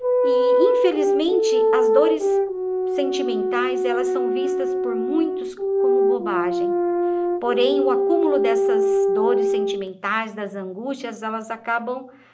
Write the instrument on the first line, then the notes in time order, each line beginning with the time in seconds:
horn
0.00 B4
0.92 G4
1.27 A4
2.19 G4
2.46 F#4
5.57 G4
6.19 F4
7.44 G4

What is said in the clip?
E, infelizmente, as dores sentimentais, elas são vistas por muitos como bobagem. Porém, o acúmulo dessas dores sentimentais, das angústias, elas acabam